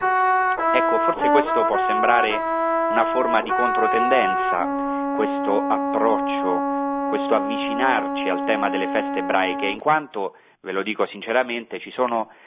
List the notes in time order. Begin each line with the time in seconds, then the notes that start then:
0.01 F#4
0.58 E4
1.19 D4
1.45 E4
1.73 F#4
2.30 E4
3.48 F#4
4.58 C#4